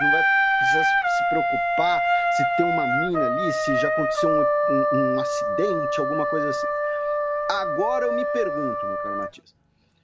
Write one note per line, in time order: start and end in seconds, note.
0.00 1.03 G5
1.03 3.10 F5
3.13 4.15 D#5
4.15 9.32 D5